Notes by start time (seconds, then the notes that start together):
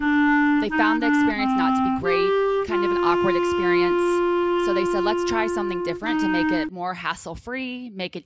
0.00 D4
0.68 D#4
0.99 D4
1.35 C4
2.01 G4
2.67 F4
6.02 D#4